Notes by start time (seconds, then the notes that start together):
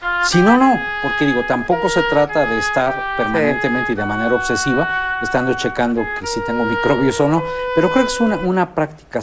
0.01 F4
0.30 G4
0.58 G#4
1.70 A#4
2.28 G#4
2.84 G4
3.42 G#4
3.96 F#4
5.96 G#4
6.22 A#4
7.36 B4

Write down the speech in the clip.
Si no, no, porque digo, tampoco se trata de estar permanentemente y de manera obsesiva, estando checando que si tengo microbios o no, pero creo que es una, una práctica